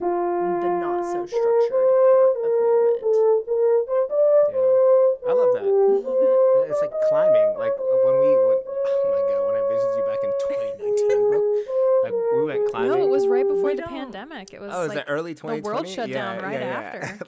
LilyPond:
\new Staff \with { instrumentName = "horn" } { \time 4/4 \tempo 4 = 139 f'2. ais'4 | c''4. ais'4. a'4 | ais'4 c''8 d''4 c''4. | b'4 g'4 c''4. d''8 |
dis''4. cis''8 c''2 | cis''1~ | cis''4 gis'2 c''4 | ais'4 gis'8 g'2~ g'8 | }